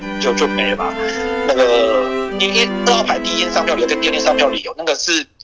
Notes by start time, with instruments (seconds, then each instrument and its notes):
0.00 cello G3, viola D4, violin B4 G5
0.77 cello A3, viola C4, violin A4 F5
1.14 cello B3
1.52 cello C4, violin G4 E5
2.29 cello G3, viola B3, violin D5
2.68 violin F4
3.06 cello G#3, violin E4 E5
3.81 cello A3, viola C4, violin C5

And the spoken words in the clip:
就就没了吧。那个因为二号牌第一天上票理由跟第二天上票理由，那个是